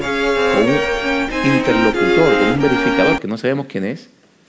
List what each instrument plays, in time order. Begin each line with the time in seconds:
0.00 cello C#4, viola G#4, violin C#5 F5
0.35 cello C4
0.65 cello A#3, viola A#4, violin G5
1.01 viola C#4
1.28 cello C4, viola D#4, violin C5 G#5
1.63 violin A#4 G5
1.92 cello C#4, viola F4, violin G#4 F5
2.26 cello C4, viola D#4
2.55 cello A#3, viola C#4, violin A#4 G5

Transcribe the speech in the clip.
con interlocutor, con un verificador que no sabemos quién es,